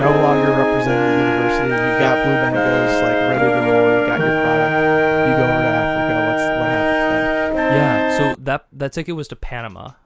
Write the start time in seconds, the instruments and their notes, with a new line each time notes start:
0.00 double bass C4, horn D#4, clarinet G#4, trumpet G#5
0.85 double bass D4, horn F4, clarinet A#4
1.69 double bass D#4, horn D#4, trumpet G5
2.51 double bass G#3, clarinet C5, trumpet F5
3.36 double bass A#3, horn D4, clarinet A#4
4.17 double bass D#3, horn D#4, trumpet G5
6.68 double bass D#4
7.52 double bass C4, clarinet C5, trumpet A5